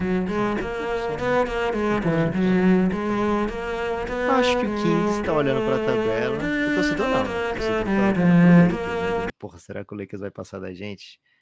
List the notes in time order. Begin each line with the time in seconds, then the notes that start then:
0.00 F#3
0.28 G#3
0.61 A#3
1.19 B3
1.46 A#3
1.73 G#3
2.03 E3
2.32 F#3
2.92 G#3
3.48 A#3
4.08 B3
4.65 G#3
5.26 A3
6.40 D4
6.97 C4
7.25 A#3
7.58 A3
7.86 G3
8.15 F3
8.70 A#3